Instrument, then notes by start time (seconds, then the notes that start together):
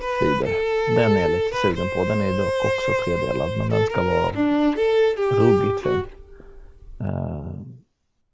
violin
0.00 B4
0.44 A4
1.51 B4
1.75 C5
3.70 A4
3.89 A#4
4.35 D4
4.76 A4
5.16 G4
5.83 F#4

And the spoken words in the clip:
Feeder. Den är jag lite sugen på. Den är dock också tredelad men den ska vara ruggigt fin. Uh,